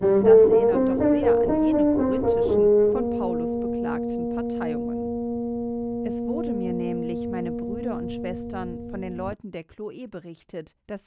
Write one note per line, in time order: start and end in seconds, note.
0.01 0.23 G3
0.23 0.48 A3
0.50 0.74 A#3
0.74 0.98 C4
1.00 1.22 D4
1.22 1.47 A#3
1.48 1.72 D#4
1.72 1.96 D4
1.97 2.22 C4
2.23 2.47 A#3
2.48 2.93 G#3
2.93 9.32 A#3